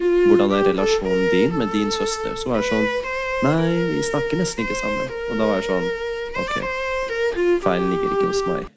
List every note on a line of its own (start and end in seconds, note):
0.00 0.49 F4
0.49 0.75 G4
0.77 1.03 A4
1.04 1.50 A#4
1.50 2.52 A4
2.54 3.03 B4
3.03 3.54 C5
3.58 4.57 A#4
4.57 5.08 C5
5.08 6.34 A#4
6.34 6.47 C5
6.47 6.60 D5
6.61 7.09 C5
7.09 7.34 A#4
7.35 7.60 F4
7.62 8.63 G4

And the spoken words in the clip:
hvordan er relasjonen din med din søster. Så var det sånn Nei, vi snakker nesten ikke sammen. Og da var det sånn Ok, feilen ligger ikke hos meg.